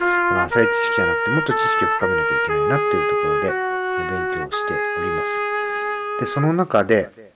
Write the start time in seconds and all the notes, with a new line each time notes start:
0.00 F4
0.50 A#4
1.49 A4
2.00 A#4
2.49 G#4
3.47 F#4
4.51 G#4